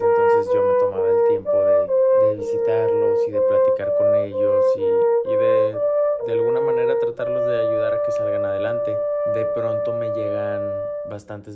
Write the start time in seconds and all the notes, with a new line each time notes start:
0.00 A#4
0.46 B4
0.94 A#4
1.45 D5
1.87 C5
2.38 A#4
3.32 C5
3.80 D5
4.30 C5
4.77 A#4
5.24 C5
5.73 D5
6.19 A#4
7.17 D5